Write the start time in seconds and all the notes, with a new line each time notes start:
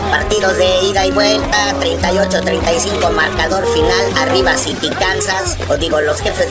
0.00 G#3
0.97 C#4
1.51 C#3
2.01 F#3
2.61 G#3
3.60 A#3
4.12 C4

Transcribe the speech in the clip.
Partidos de ida y vuelta, 38-35 marcador final, arriba City Kansas, o digo los jefes